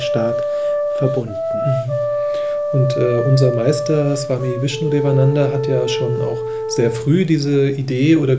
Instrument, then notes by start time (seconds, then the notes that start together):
horn
0.00 D5
1.26 E5
1.88 D5
4.37 C#5
4.69 A4